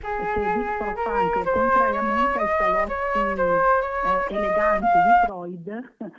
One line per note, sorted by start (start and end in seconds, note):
0.03 0.95 G#4
0.95 1.43 A#4
1.45 1.92 C5
1.92 2.38 C#5
2.38 2.86 D#5
2.88 3.36 C#5
3.37 3.81 C5
3.81 4.29 C#5
4.32 4.80 D#5
4.81 5.29 F5